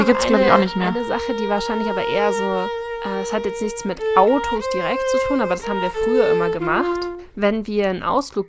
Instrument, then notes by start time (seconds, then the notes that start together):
violin
0.00 C5
0.65 A#4
3.98 A4
4.27 A#4
4.59 C5
5.61 A#4
5.94 A4
6.59 F4